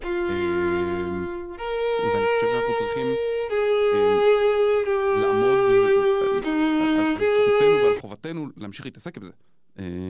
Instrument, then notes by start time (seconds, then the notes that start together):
violin
0.03 F4
1.57 A#4
3.49 G#4
4.86 G4
6.44 D#4
7.19 G#4